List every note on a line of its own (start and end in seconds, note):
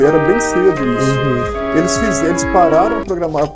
0.00 0.76 D#3
0.00 0.75 D#4
0.00 0.75 G4
0.00 1.52 D#5
0.75 1.54 G#3
0.75 2.27 G#4
0.75 1.50 C5
1.53 3.03 C#4
1.53 2.28 C#5
1.53 2.28 E5
2.28 3.03 E4
2.28 2.66 G#4
2.28 3.03 C#5
2.68 3.03 A#4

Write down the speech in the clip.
e era bem cedo isso. Uhum. Eles, fiz, eles pararam a programar